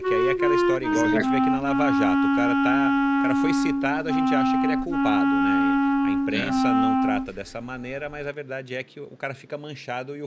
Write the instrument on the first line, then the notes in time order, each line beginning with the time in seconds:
clarinet
0.00 F#4
0.36 F4
0.80 D#4
1.19 C4
1.60 C#4
4.04 C4
4.88 C#4
6.44 C4